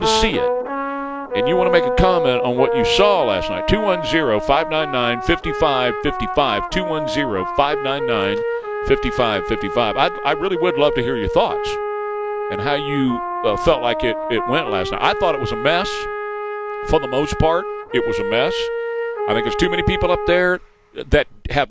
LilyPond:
\new Staff \with { instrumentName = "trombone" } { \time 4/4 \tempo 4 = 94 a8 b8 cis'4 b2 | ais4 dis'2~ dis'8 fis'8~ | fis'8 gis'4 fis'8 f'8 dis'4 f'8 | gis'8 ais'4 gis'2~ gis'8~ |
gis'8 ais'4. gis'2~ | gis'8 f'4 dis'4 f'8 g'8 gis'8~ | gis'1 | ais'2 gis'2 | }